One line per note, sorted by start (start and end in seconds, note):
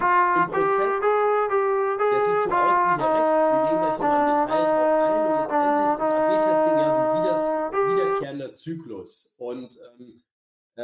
0.00 0.48 F4
0.53 1.01 G4
1.01 1.49 G#4
1.49 1.98 G4
1.98 2.48 G#4
2.50 2.99 F4
2.99 3.99 D#4
4.01 4.48 D4
4.48 5.48 D#4
5.49 5.98 D4
5.98 7.72 D#4
7.72 8.22 G4